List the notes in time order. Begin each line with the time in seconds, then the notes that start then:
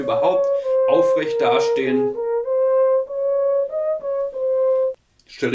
0.00 C#5
0.62 C5
1.22 A#4
1.82 G#4
2.14 A#4
2.44 C5
3.06 C#5
3.69 D#5
4.00 C#5
4.32 C5